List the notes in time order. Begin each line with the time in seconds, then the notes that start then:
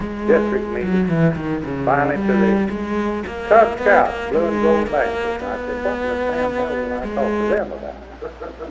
0.00 G#3
0.82 F#3
1.08 E3
1.36 D#3
1.64 C#3
2.14 G3
2.69 G#3
3.26 A#3
3.78 B3
4.06 A#3
4.34 G#3
4.86 A#3
5.40 B3
7.03 G#3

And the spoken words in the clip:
district meeting, finally to the Cub Scouts Blue and Gold Banquet. And I said, what in the damn hell will I talk to them about?